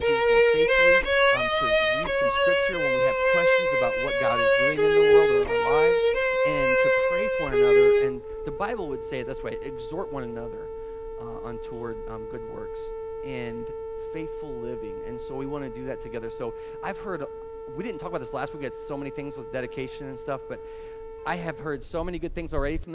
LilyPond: \new Staff \with { instrumentName = "violin" } { \time 4/4 \tempo 4 = 88 ais'4 c''8 cis''8 dis''4 cis''4 | c''2 cis''4 gis'4 | ais'4 c''2 gis'4 | a'1~ |
a'1~ | a'1~ | a'1~ | a'1 | }